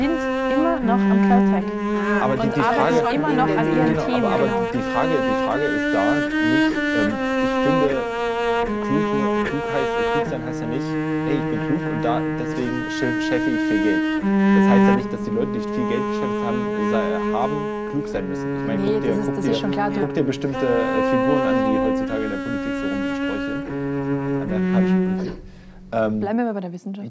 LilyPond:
\new Staff \with { instrumentName = "cello" } { \time 4/4 \tempo 4 = 76 c'4 g4 gis4 ais4 | dis4 ais4 c'4 d'4 | dis'8 d'8 c'4 ais4 gis4 | ais4 dis2. |
dis'2 g4 gis4~ | gis2. cis4~ | cis2 c'2 | cis'2 cis4 fis4 | }